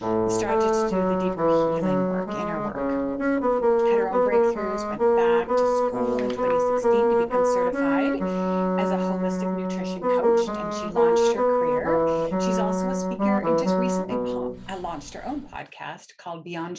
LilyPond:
\new Staff \with { instrumentName = "bassoon" } { \time 4/4 \tempo 4 = 132 a,4 a4 fis4 e4 | fis4 gis4 cis4 cis'8 b8 | ais4 b8 ais8 gis4 ais4 | b4 b,4 b4 ais4 |
b4 cis'4 fis2~ | fis2 b8 ais8 gis4 | ais4 b4 e4 fis4~ | fis4 g8 e8 fis4 b,4 | }